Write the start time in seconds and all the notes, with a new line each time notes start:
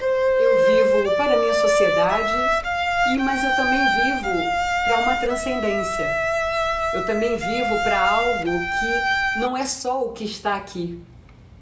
0.00 C5
1.05 D5
2.10 E5
2.64 F5
3.18 G5
4.22 F5
5.29 E5
7.39 F5
8.45 G5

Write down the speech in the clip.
eu vivo para a minha sociedade, e mas eu também vivo para uma transcendência. Eu também vivo para algo que não é só o que está aqui.